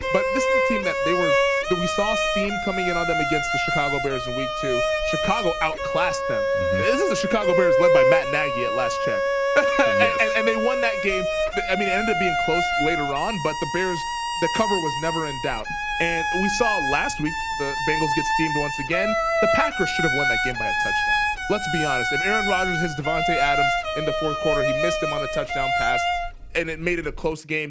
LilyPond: \new Staff \with { instrumentName = "violin" } { \time 4/4 \tempo 4 = 73 c''4 cis''4 dis''4 f''4~ | f''4 dis''2 cis''4~ | cis''4 c''4 cis''2~ | cis''4. dis''8 f''2 |
ais''2. gis''4~ | gis''4 a''2 e''4 | fis''4 gis''4 fis''2 | f''4 dis''2 f''4 | }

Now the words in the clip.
But this is the team that they were. That we saw steam coming in on them against the Chicago Bears in week two. Chicago outclassed them. This is the Chicago Bears led by Matt Nagy at last check. and, and, and they won that game. I mean, it ended up being close later on, but the Bears, the cover was never in doubt. And we saw last week the Bengals get steamed once again. The Packers should have won that game by a touchdown. Let's be honest. If Aaron Rodgers hits Davante Adams in the fourth quarter, he missed him on a touchdown pass, and it made it a close game.